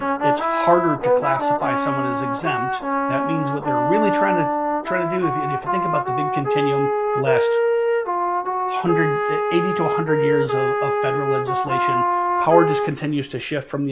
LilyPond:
\new Staff \with { instrumentName = "trombone" } { \time 4/4 \tempo 4 = 149 cis'8 d'8 e'4. b8 e'8 d'8 | cis'2 fis'4 cis'4~ | cis'4 d'2. | e'4 fis'4 f'4 fis'4 |
gis'2 ais'2 | f'4 fis'4 gis'2~ | gis'4 ais'4 gis'2~ | gis'8 fis'8 f'2 gis'4 | }